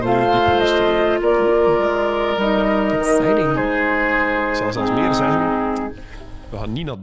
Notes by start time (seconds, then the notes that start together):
0.00 A3 F4 C5 F5
0.59 D#5
1.21 A#3 A#4 D5
1.78 G#3
2.37 G3 D#4 D#5
2.98 D#3
3.54 G#3 G#4 C5
4.74 G#2 C4 D#4 G#4